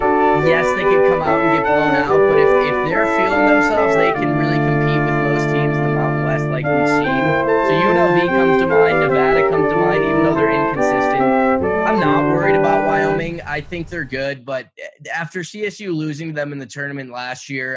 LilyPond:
<<
  \new Staff \with { instrumentName = "trumpet" } { \time 4/4 \tempo 4 = 145 d''2. e''4 | fis''4 d''2 e''4 | f''4 e''4 d''2~ | d''1 |
f''4 g''4 a''2 | g''4 f''4 e''4 d''4~ | d''4 c''4 d''4 e''4 | d''4 c''4 b'2 | }
  \new Staff \with { instrumentName = "flute" } { \time 4/4 a'4 b'2 a'4~ | a'4 b'2 a'4~ | a'4. g'8 f'2~ | f'1 |
a'4 c''2.~ | c''4. d''8 c''8 ais'8 a'4 | ais'4 a'4 g'2 | a'4 g'8 fis'8 g'2 | }
  \new Staff \with { instrumentName = "horn" } { \time 4/4 fis'2 g'4 e'4 | d'8 cis'8 g'4. fis'8 e'4 | d'4 cis'4 a2~ | a1 |
d'4 e'2 f'4 | g'4 a'8 g'2 f'8 | e'2 d'4 c'4~ | c'16 a8. d'2. | }
  \new Staff \with { instrumentName = "tuba" } { \time 4/4 d'4 b2 cis'4 | d'4 g8 a8 b4 cis'4 | d'4 a4 d2~ | d1 |
d'4 c'8 ais8 a8 g8 f4 | c'4 a8 b8 c'8 cis'8 d'8 f8 | g8 e8 a4 b4 c'4 | fis4 d4 g2 | }
>>